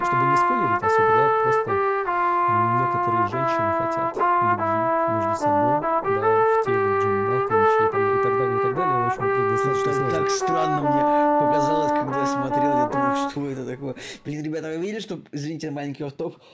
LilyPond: \new Staff \with { instrumentName = "trombone" } { \time 4/4 \tempo 4 = 144 f'2 a'2 | g'4 f'2. | e'2 f'4 e'4~ | e'4 d'4 e'8 g'8 a'4 |
g'2 a'4 g'4~ | g'4 fis'4 g'2~ | g'4 fis'4 d'2~ | d'4 cis'4 d'4 cis'4 | }